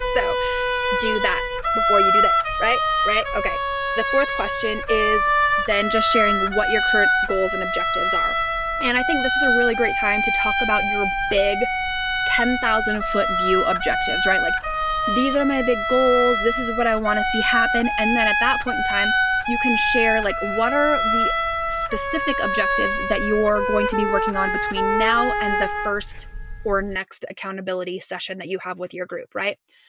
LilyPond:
\new Staff \with { instrumentName = "oboe" } { \time 4/4 \tempo 4 = 74 b'2 e''4 dis''4 | cis''2 d''4 e''4 | fis''4 e''2 fis''4 | g''2 fis''2 |
e''4 fis''4 dis''4 e''4~ | e''4 fis''4 gis''4 fis''4 | gis''4 e''2 cis''4~ | cis''4 b'8 a'8 gis'8 a'8 gis'4 | }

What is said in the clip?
So do that before you do this, right? Right? Okay. The fourth question is then just sharing what your current goals and objectives are. And I think this is a really great time to talk about your big 10,000 foot view objectives, right? Like, these are my big goals. This is what I want to see happen. And then at that point in time, you can share like what are the specific objectives that you're going to be working on between now and the first or next accountability session that you have with your group, right?